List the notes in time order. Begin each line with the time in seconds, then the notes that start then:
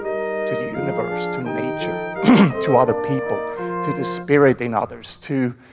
0.00 G3 D#4 A#4 D#5
0.73 F3 G#4 F5
1.06 D4
1.41 D#3 D#4 G4 G5
1.77 F3 A4
2.14 G3 A#4 F5
2.30 D4
2.49 A3 C4 C5 D#5
2.82 D4 A#4 D5
2.88 A#3
3.24 D#4
3.57 F3 F4 C5